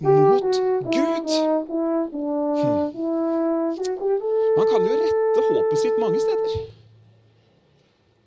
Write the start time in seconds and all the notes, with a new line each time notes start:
0.03 G4
0.41 F#4
0.85 E4
1.23 D#4
1.69 E4
2.12 D4
2.94 E4
3.77 F#4
4.00 G4
4.20 A4